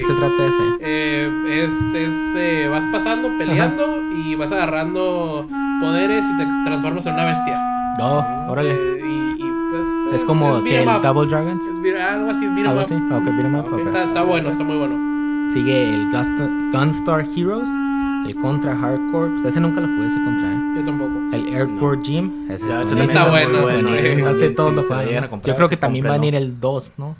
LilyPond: \new Staff \with { instrumentName = "clarinet" } { \time 4/4 \tempo 4 = 77 f'4 dis'2.~ | dis'2. cis'4~ | cis'4 b2 fis'8 dis'8 | e'2.~ e'8 cis'8~ |
cis'8 d'4 e'4 d'4.~ | d'2~ d'8 cis'4 d'8~ | d'1~ | d'4 e'4 fis'4 g'8 fis'8 | }